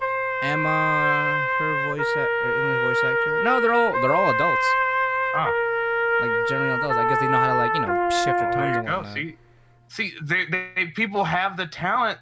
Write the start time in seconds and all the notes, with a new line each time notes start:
0.00 C5
1.98 A#4
3.93 C5
5.45 A#4
6.89 A4
7.87 F4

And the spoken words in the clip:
Emma, her voice, or English voice actor. No, they're all they're all adults. Ah, Like generally adults. I guess they know how to like you know shift their well, tones and go. whatnot. See, see, they, they people have the talent.